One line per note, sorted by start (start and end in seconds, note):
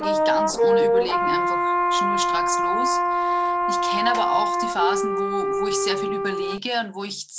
0.00 0.53 D#4
0.54 1.06 A#3
1.11 4.77 F4
4.77 6.58 G4